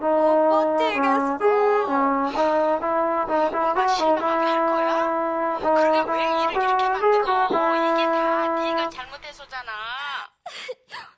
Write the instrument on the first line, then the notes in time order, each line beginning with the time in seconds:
trombone
0.00 D#4
0.93 C#4
1.40 G#4
1.87 C#4
2.36 D#4
2.80 E4
3.28 D#4
3.52 E4
3.75 F#4
3.99 D#4
4.20 E4
5.63 D#4
6.06 E4
6.54 F#4
7.01 G#4
7.26 F#4
7.52 E4